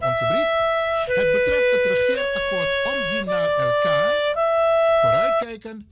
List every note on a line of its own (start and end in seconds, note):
0.00 1.07 E5
1.07 2.16 B4
2.16 3.25 C#5
3.26 4.35 D5
4.35 5.42 E5